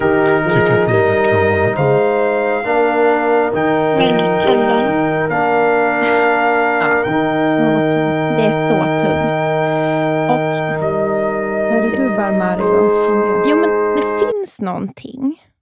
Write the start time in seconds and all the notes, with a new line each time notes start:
0.00 D#3 D#4 G4 A#4
0.44 F3 G#4
0.86 G3 A#4 D#5
1.75 G#3 C5 F5
2.64 A#3 D4 A#4
3.52 D#3 D#4 G5
3.97 F3
4.43 G3
4.84 D#3
5.28 A#3 D4 F5
7.03 D#3 D#4 G5
10.80 G3 D#5
12.56 G#3 G#4 C5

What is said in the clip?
Tycker att livet kan vara bra. Väldigt sällan. Ja, Fan vad tungt. det är så tungt. Och Vad är det du bär med dig då från det? Jo, men det finns någonting